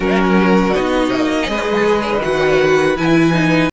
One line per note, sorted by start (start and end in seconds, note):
0.00 0.73 F#3
0.00 0.73 C#4
0.00 1.44 F#4
0.00 0.74 A#4
0.73 1.10 B3
0.73 1.46 D#4
0.73 2.22 D#5
1.11 1.48 A#3
1.46 2.22 G#3
1.46 2.20 G#4
1.46 3.70 B4
2.22 2.97 D#3
2.22 2.96 F#4
2.22 2.96 F#5
2.97 3.70 E3
2.97 3.33 E4
2.97 3.70 G#5
3.33 3.70 D#4